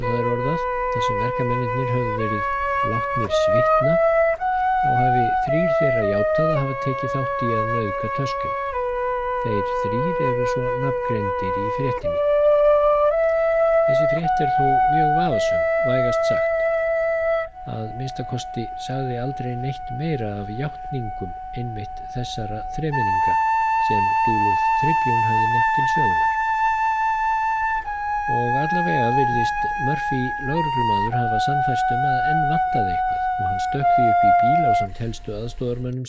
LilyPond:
\new Staff \with { instrumentName = "flute" } { \time 4/4 \tempo 4 = 55 b'2 cis''4 dis''8 e''8 | fis''4 e''8 dis''8 cis''2 | b'2. d''4 | e''4 fis''4 e''2 |
fis''1~ | fis''4 a''2.~ | a''4. gis''2~ gis''8 | ais''8 fis''2~ fis''8 f''4 | }